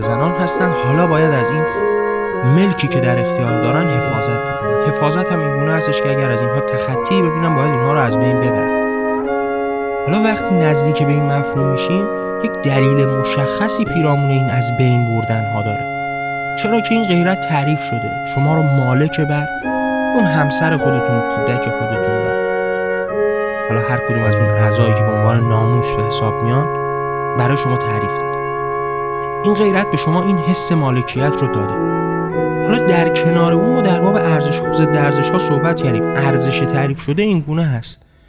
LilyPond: <<
  \new Staff \with { instrumentName = "trumpet" } { \time 4/4 \tempo 4 = 52 cis''2. f''4 | dis''2 cis''4 dis''4 | f''2 dis''2 | f''1~ |
f''8 fis''8 gis''4 fis''2 | dis''2 cis''2~ | cis''2. a'4 | b'4 gis'4 a'4 gis'4 | }
  \new Staff \with { instrumentName = "horn" } { \time 4/4 gis'4 ais'4. c''8 cis''4~ | cis''4 c''4 ais'4 gis'4~ | gis'4 ais'2 gis'4~ | gis'1~ |
gis'2 cis''2~ | cis''4 c''4 gis'2~ | gis'2. fis'4~ | fis'4 e'4 fis'4 e'4 | }
  \new Staff \with { instrumentName = "trombone" } { \time 4/4 f'2 fis'4 gis'4~ | gis'2 f'4 dis'4 | cis'2. c'4 | cis'1~ |
cis'4 dis'4 cis'4 ais'4 | gis'4. fis'8 f'2~ | f'2. cis'4 | b1 | }
  \new Staff \with { instrumentName = "tuba" } { \time 4/4 cis'8 b8 ais8 gis8 fis8 f8 dis8 cis8 | gis2 ais4 c'4 | cis'4 ais4 fis4 gis4 | cis1 |
cis'4 c'4 ais8 gis8 fis4 | gis4 gis,4 cis2~ | cis2. fis8 e8 | dis4 e4 dis4 e4 | }
>>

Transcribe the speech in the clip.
زنان هستند حالا باید از این ملکی که در اختیار دارن حفاظت بکنن. حفاظت هم این گونه هستش که اگر از اینها تخطی ببینن باید اینها رو از بین ببرن. حالا وقتی نزدیک به این مفهوم میشیم یک دلیل مشخصی پیرامون این از بین بردن ها داره. چرا که این غیرت تعریف شده؟ شما رو مالک بر اون همسر خودتون پودک خودتون و حالا هر کدوم از اون اعضایی که به عنوان ناموس به حساب میان برای شما تعریف داده. این غیرت به شما این حس مالکیت رو داده. حالا در کنار اون ما در باب ارزش ها ضد ارزش ها صحبت کردیم. ارزش تعریف شده این گونه هست